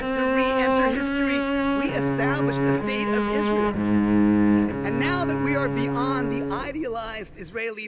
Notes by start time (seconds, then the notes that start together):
0.00 C4
0.95 C#4
1.89 C#3
2.80 G#3
3.75 G#2
4.70 C#3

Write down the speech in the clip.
to re-enter history. We established a state of Israel. And now that we are beyond the idealized Israeli